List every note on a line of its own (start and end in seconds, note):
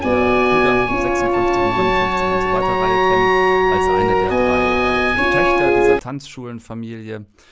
0.00 0.89 B3
0.00 0.88 F#4
0.00 0.87 D5
0.00 1.29 G#5
0.87 1.75 C#4
0.87 1.72 F4
0.87 3.87 C#5
1.32 2.61 A5
1.72 4.30 F#3
1.72 5.15 F#4
2.61 4.30 A#5
3.87 4.29 A#4
4.29 5.15 B3
4.29 5.15 D#5
4.29 5.99 G#5
5.17 5.99 C#4
5.17 5.99 F4
5.17 5.60 C#5
5.61 5.99 G#4